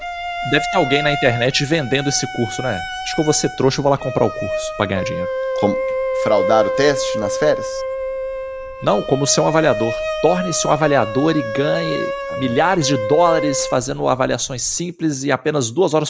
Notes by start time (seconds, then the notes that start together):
0.00 F5
1.50 F#5
3.99 D#5
4.94 C5
8.88 D#5
10.81 C#5
12.80 C5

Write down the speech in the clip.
Deve ter alguém na internet vendendo esse curso, né? Acho que eu vou ser trouxa e vou lá comprar o curso para ganhar dinheiro. Como fraudar o teste nas férias? Não, como ser um avaliador. Torne-se um avaliador e ganhe milhares de dólares fazendo avaliações simples e apenas duas horas